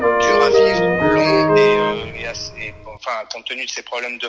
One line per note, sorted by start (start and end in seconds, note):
0.00 0.26 A#3
0.00 0.50 F4
0.00 0.99 A#4
0.00 0.49 D5
0.27 0.50 G#3
0.50 0.73 G3
0.50 0.98 A#3
0.50 1.24 D#5
0.73 0.98 F3
1.00 1.49 D#3
1.00 1.97 D#4
1.00 1.24 G#4
1.24 1.45 G4
1.24 1.48 C#5
1.45 1.97 G#3
1.45 1.94 G#4
1.45 1.97 C5